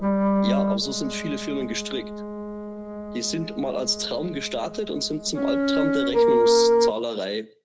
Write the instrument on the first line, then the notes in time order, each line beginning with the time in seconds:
bassoon
0.00 G3
0.79 G#3
5.33 C#4
6.13 A#3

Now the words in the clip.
Ja, aber so sind viele Firmen gestrickt die sind mal als Traum gestartet und sind zum Albtraum der Rechnungszahlerei